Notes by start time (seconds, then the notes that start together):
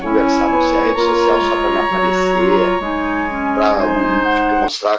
0.00 C#4 E4 C#5 G#5
0.49 B3
0.94 A#3 F4 A#5
1.40 G#3
1.89 F#3 F#4
2.35 F4
2.79 G#3 D#4 G#5
3.29 C#4
3.75 D#4 C5
4.23 F#5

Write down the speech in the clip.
conversar, não ser a rede social só para me aparecer, para mostrar